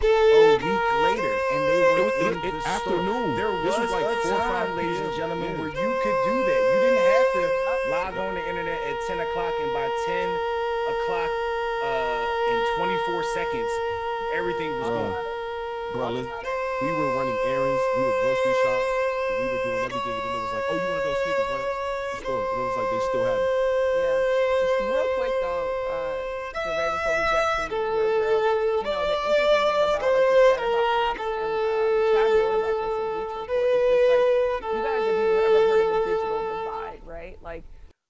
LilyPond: \new Staff \with { instrumentName = "violin" } { \time 4/4 \tempo 4 = 52 a'8 ais'8 c''4 ais'2~ | ais'4 c''2 ais'4~ | ais'1~ | ais'2~ ais'16 c''4.~ c''16~ |
c''4~ c''16 cis''2 c''8.~ | c''2. e''4 | a'4 d''4 c''8 ais'8 a'4~ | a'4 b'4 a'2 | }